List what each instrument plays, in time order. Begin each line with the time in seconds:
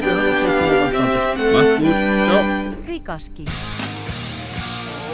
0.00 cello B3, viola D4, violin G4 G5
0.46 violin F5
0.92 viola C4, cello C4, violin E5
1.35 cello A3, violin A4 F#5
1.81 cello G3, viola D4, violin B4 G5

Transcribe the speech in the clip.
Wir hören uns nächsten Monat am 20. macht's gut. Ciao. Prikoski.